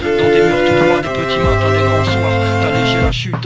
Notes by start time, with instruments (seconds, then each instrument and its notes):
0.00 cello D4, viola F4, violin A4 F5
0.50 violin B4
1.02 cello C4, viola G4, violin C5 E5
2.08 cello A3, viola C4, violin F5